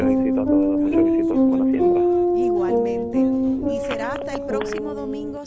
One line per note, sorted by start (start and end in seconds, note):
0.00 0.45 C4
0.46 0.90 D4
0.92 1.33 E4
1.33 1.78 C4
1.79 2.68 F4
2.68 3.13 A#3
3.13 3.58 C4
3.62 4.49 C#4
4.49 5.37 G#3